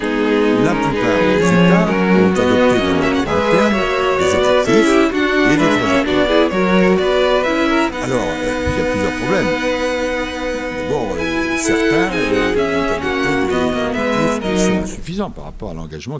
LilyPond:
<<
  \new Staff \with { instrumentName = "violin" } { \time 4/4 \tempo 4 = 129 gis'4. ais'8 b'4 cis''4 | ais'4 dis''4. e''16 fis''16 e''4~ | e''4 d''4 e''4 fis''4 | e''4 d''4 cis''4 d''4 |
e''4 fis''2.~ | fis''1 | gis''4 fis''4 gis''8 fis''8 e''4 | fis''4 dis''4 e''4 dis''4 | }
  \new Staff \with { instrumentName = "violin" } { \time 4/4 dis'2 gis'2 | fis'2. b'4 | cis''4. b'8 a'8 g'8 fis'4 | b'8 cis''8 fis'8 gis'8 ais'4 b'4~ |
b'8 ais'8 b'2.~ | b'1~ | b'4 a'4 gis'2 | fis'2 b'4 ais'4 | }
  \new Staff \with { instrumentName = "viola" } { \time 4/4 b4. cis'8 dis'4 cis'4~ | cis'4 b4 cis'4 gis'4 | fis'2 e'4 d'4~ | d'8 cis'8 d'8 e'8 fis'2 |
e'4 dis'2.~ | dis'1 | e'2 dis'4 cis'4~ | cis'4 b2 dis'4 | }
  \new Staff \with { instrumentName = "cello" } { \time 4/4 gis2~ gis8 fis8 f4 | fis4 b4 ais4 gis4 | ais4 b4 cis'4 d'4 | gis8 ais8 b4 fis4 b4 |
cis'4 b2.~ | b1 | e'2 c'4 cis'4 | ais4 b8 ais8 gis4 fis4 | }
>>